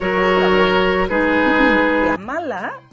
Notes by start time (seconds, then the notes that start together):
0.00 F#3 F#4 A#4 C#5
1.08 G#3 D#4 G#4 B4